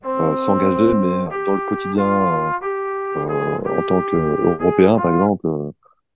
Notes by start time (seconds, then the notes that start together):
0.03 C4
1.30 G4
1.97 F4
2.61 G4
3.28 G#4
3.65 G4
4.59 G#4
4.98 F4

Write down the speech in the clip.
s'engager, mais dans le quotidien, euh, euh, en tant qu'Européen, par exemple, euh,